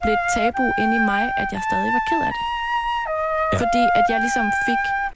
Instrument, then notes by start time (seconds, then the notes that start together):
flute
0.00 F5
0.53 G5
1.53 A5
2.30 A#5
3.06 D#5
3.59 F5
4.07 G5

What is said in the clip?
blev et tabu inde i mig, at jeg stadig var ked af det. Ja. Fordi at jeg ligesom fik